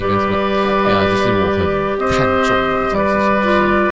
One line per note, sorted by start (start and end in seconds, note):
0.00 1.97 G3
0.00 3.42 G4
0.00 1.97 B4
0.00 1.98 D5
1.97 2.91 C4
1.97 2.97 C5
1.97 2.94 D#5
2.91 3.89 G3
2.91 3.90 D5
2.97 3.90 B4
3.43 3.90 F4